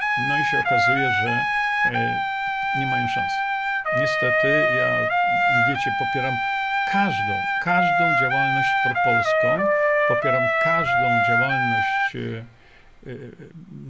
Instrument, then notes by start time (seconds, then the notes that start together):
trumpet
0.00 G#5
0.65 F5
0.96 F#5
1.26 G#5
1.93 G5
3.85 D#5
5.09 F5
5.74 G5
7.66 F5
8.29 G5
8.94 F5
9.25 D#5
9.57 D5
10.21 E5
10.85 F5
11.49 G5